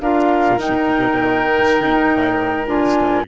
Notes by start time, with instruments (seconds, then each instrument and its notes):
0.00 bassoon D4, clarinet F4, oboe A#4, flute F5
0.57 bassoon D#4, clarinet D#4, flute G5
1.19 bassoon D#3
1.80 bassoon D#4
2.66 bassoon D4, clarinet F4, flute G#5